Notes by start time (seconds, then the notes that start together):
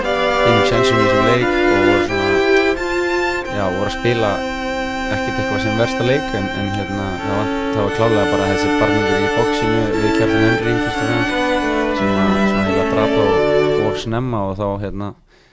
0.00 B3 G4 D5 F5
0.70 C4 C5 E5
1.37 D4 F4 B4 F5
2.07 E4 G4 C5 G5
2.75 F4 A5
3.44 C4 E4 G5
7.17 C#4 A4
7.87 D4 F#5
9.89 C#4 E4 A5
10.28 G5
10.59 D4 F#5
10.94 C#4
11.29 B3 B4
11.61 A3
11.95 G3 E5
12.64 A3 C#4 A4
13.00 D5
13.31 D3 F#4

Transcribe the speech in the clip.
fínum sensum í þessum leik og voru svona já, voru að spila ekkert eitthvað sem versta leik en, en hérna, það, var, það var klálega bara þessi barningur í bóksinu við Kjartan Henry fyrst og fremst sem að svona eiginlega draf þá of snemma og þá hérna